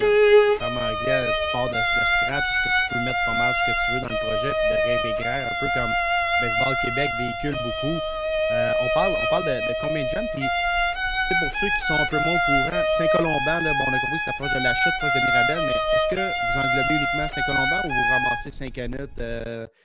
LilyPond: \new Staff \with { instrumentName = "violin" } { \time 4/4 \tempo 4 = 104 gis'4 dis''2 f''4 | fis''4 f''2 dis''4~ | dis''4 f''2.~ | f''4 dis''2.~ |
dis''2 f''4 fis''4 | gis''8 fis''8 f''4 dis''4 gis''4~ | gis''4 fis''4 f''4 dis''4 | f''2 fis''4 gis''4 | }